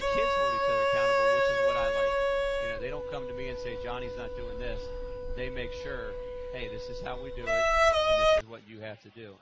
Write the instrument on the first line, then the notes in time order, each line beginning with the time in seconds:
violin
0.00 C#5
2.78 B4
7.46 E5
7.93 D#5